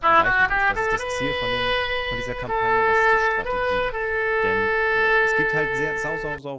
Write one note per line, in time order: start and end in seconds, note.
0.02 0.23 E4
0.23 0.48 F#4
0.49 0.74 G4
0.75 0.99 A4
0.99 2.46 B4
2.47 3.44 A4
3.44 3.92 B4
3.92 6.38 A4